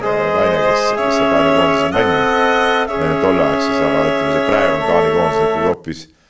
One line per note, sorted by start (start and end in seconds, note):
0.00 0.97 G#3
0.00 1.90 G#4
0.00 0.97 C5
0.00 0.96 D#5
0.96 1.92 C#4
0.96 1.91 C#5
0.96 1.91 E5
1.91 2.87 C4
1.91 2.87 A4
1.91 2.87 D#5
1.91 2.86 F#5
2.86 4.78 C#4
2.86 4.79 G#4
2.86 5.73 C#5
2.86 5.72 E5
4.79 5.74 A3
4.79 5.74 A4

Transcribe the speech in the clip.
naine, kes, kes seal Taani koondises on mänginud äh, tolleaegses, aga ütleme, see praegune Taani koondis on ikkagi hoopis,